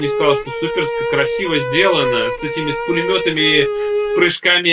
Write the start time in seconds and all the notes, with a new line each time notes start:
0.00 G#4
0.45 A#4
1.42 B4
2.37 A#4
3.36 G#4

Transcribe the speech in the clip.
не сказал, что суперско красиво сделано, с этими с пулеметами, с прыжками,